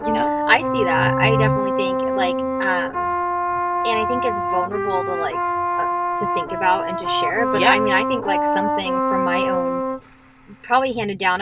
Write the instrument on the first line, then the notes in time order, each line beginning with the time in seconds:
trombone
0.00 D4
0.58 C4
2.93 F4
4.71 G4
5.30 F4
6.47 E4
7.04 F4
7.34 C4
8.25 D4
8.83 C4